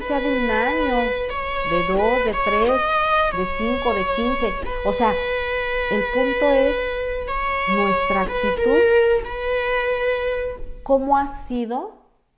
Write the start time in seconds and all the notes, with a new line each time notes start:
0.00 B4
1.29 C#5
1.98 B4
2.33 C#5
2.68 D#5
3.31 C#5
4.65 B4
7.27 C#5
8.28 B4
8.57 A#4
9.24 B4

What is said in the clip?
sea de un año, de dos, de tres, de cinco, de quince. O sea, el punto es nuestra actitud, cómo ha sido